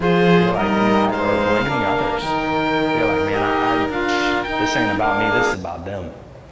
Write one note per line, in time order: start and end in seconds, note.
0.00 0.55 F3
0.00 0.55 F4
0.00 0.53 G#4
0.00 0.57 C5
0.53 1.10 G3
0.53 1.65 D#4
0.53 1.09 A#4
0.53 1.11 D#5
1.10 1.65 G#3
1.10 1.64 C5
1.10 2.20 F5
1.64 2.21 A#3
1.64 2.21 D4
1.64 5.25 A#4
2.20 3.33 D#3
2.20 3.32 D#4
2.20 3.31 G5
3.32 3.89 D#4
3.32 3.87 G4
3.32 3.88 D#5
3.89 4.44 D4
3.89 4.45 F4
3.89 4.43 F5
4.43 4.99 D#4
4.43 5.00 D#4
4.43 4.98 G5
4.99 5.55 A#3
4.99 5.55 D4
4.99 5.55 F5
5.29 5.55 G#4